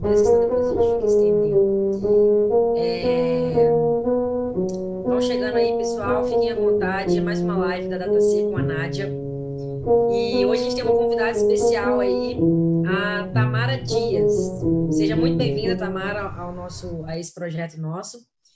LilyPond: \new Staff \with { instrumentName = "tuba" } { \time 4/4 \tempo 4 = 119 gis8 ais8 b8 ais8 gis4 g4 | gis4 ais4 b4 ais4 | b4 fis4 b4 ais4 | b8 ais8 gis8 fis8 f4 fis4 |
gis4 cis2~ cis8 ais8~ | ais8 b4 ais4 gis8 ais8 b8~ | b8 e4 fis4 b,4 ais8 | gis8 fis8 e8 dis8 e8 cis8 fis4 | }